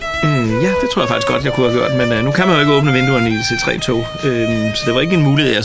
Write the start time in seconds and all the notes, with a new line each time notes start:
0.00 E5
0.48 B4
0.96 C#5
1.44 D5
2.38 E5
2.83 F5
3.29 G5
3.78 D#5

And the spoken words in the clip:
Øh, ja, det tror jeg faktisk godt, jeg kunne have gjort, men øh, nu kan man jo ikke åbne vinduerne i C3-tog, øh, så det var ikke en mulighed, jeg